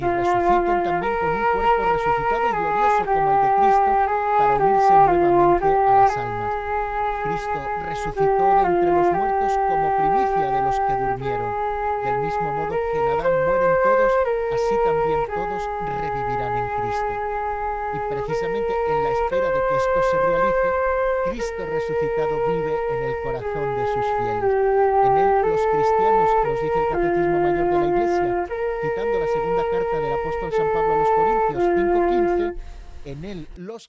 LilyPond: \new Staff \with { instrumentName = "flute" } { \time 4/4 \tempo 4 = 59 f'4 ais'4. gis'8 g'4 | gis'8 g'8 f'8 g'8 gis'2 | g'8 f'8 g'2 gis'4~ | gis'8 ais'8 c''4 ais'4 gis'4~ |
gis'2 ais'4 c''4~ | c''4 ais'2 gis'4 | g'4 a'4 ais'8 f'4. | ais'2 a'4 f'4 | }